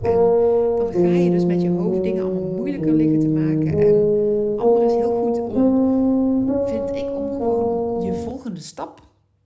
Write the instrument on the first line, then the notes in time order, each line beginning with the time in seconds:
tuba
0.03 A#3
0.93 F3
1.85 F#3
2.77 D#3
3.71 G#3
4.59 A#3
5.54 C4
6.47 C#4
7.40 A#3